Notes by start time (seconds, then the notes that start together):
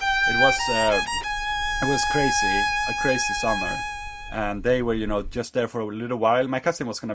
0.00 G5
0.59 A#5
0.91 G#5
1.06 A#5
1.23 G#5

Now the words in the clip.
it was uh, it was crazy a crazy summer and they were you know just there for a little while my cousin was going